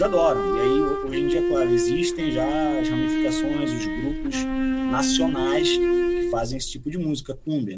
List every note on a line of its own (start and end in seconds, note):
0.00 1.07 G4
1.12 2.17 F4
2.17 4.30 D#4
4.30 5.35 C4
5.35 6.42 F4